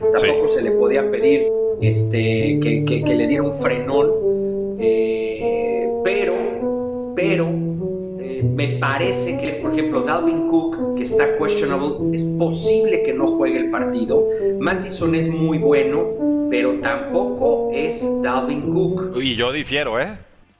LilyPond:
\new Staff \with { instrumentName = "tuba" } { \time 4/4 \tempo 4 = 100 a4 gis4 a4 a,4 | d4 d'8 cis'8 b8 a8 g4 | a4 ais2 b4 | e4 fis4 b,4 b8 cis'8 |
dis'8 b8 e'4 b8 a8 gis8 fis8 | e4 a4 e'4 b8 a8 | g8 fis8 e4 a4 d'4 | cis'8 b8 ais4 b4 e8 fis8 | }